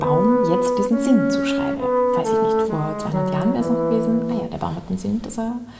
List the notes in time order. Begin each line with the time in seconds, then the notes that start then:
0.00 B3
0.89 C#4
1.78 B3
2.23 A3
2.67 G#3
3.11 F#3
3.58 E3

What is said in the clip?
Baum jetzt diesen Sinn zuschreibe weiß ich nicht, vor 200 Jahren wäre es noch gewesen, ah ja, der Baum hat einen Sinn, dass er